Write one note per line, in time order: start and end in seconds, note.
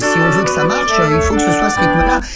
0.00 0.19 D4
0.00 0.86 F#4
0.00 0.44 A4
0.00 0.88 D5
0.21 0.42 C#4
0.42 0.86 B3
0.42 0.68 B4
0.68 1.10 D5
0.86 1.29 A3
0.86 1.74 A4
0.86 1.32 E5
1.10 1.32 C#5
1.29 1.73 D4
1.29 2.19 D5
1.29 1.75 F#5
1.75 2.19 B3
1.75 1.98 D4
1.75 2.19 G5
1.98 2.19 E4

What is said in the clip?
si on veut que ça marche, euh, il faut que ce soit ce rythme-là.